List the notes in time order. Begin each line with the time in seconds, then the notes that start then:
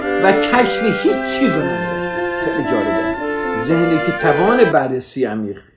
0.00 B3 D4 G4 F5
0.26 A3 A4
0.56 G3 G4 B4
1.06 C4 C5 E5
1.58 F3 F4 A5
2.16 F4
2.39 E4
2.63 D4 E4 E5
2.90 C#4
3.14 D4 F4 A4
3.42 C4
3.66 A#3 D5 F5
4.18 A3 B4 G5
4.46 E4 C5